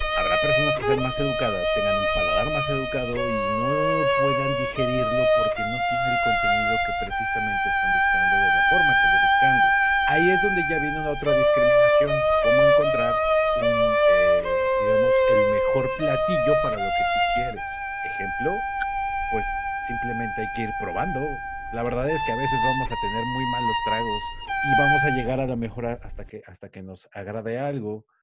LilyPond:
\new Staff \with { instrumentName = "violin" } { \time 4/4 \tempo 4 = 76 dis''4 gis'16 dis''2~ dis''8. | cis''2 dis''4 f''4~ | f''4 g''2.~ | g''2~ g''16 d''4 dis''8 d''16~ |
d''16 dis''4 d''4 c''4.~ c''16~ | c''16 dis''4 f''4 g''4.~ g''16~ | g''1 | a''4 ais''2 g''4 | }